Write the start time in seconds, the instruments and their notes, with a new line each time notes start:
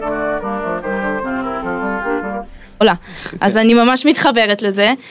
0.00 bassoon D3, clarinet A3, oboe A4, flute D5
0.10 oboe F#4
0.39 bassoon G3, clarinet A#3, oboe D4, flute A#4
0.60 bassoon F3, clarinet A3
0.81 bassoon D#3, clarinet G3, oboe G4, flute C5
1.01 bassoon D3
1.22 bassoon C3, clarinet C4, oboe F4
1.42 oboe E4, flute A#4
1.61 bassoon F3, oboe F4, flute A4
1.80 bassoon G3
2.00 bassoon A#3, clarinet D4, flute G4
2.21 bassoon G3, clarinet A#3, flute A4
2.32 flute A#4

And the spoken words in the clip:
עולה. אז אני ממש מתחברת לזה,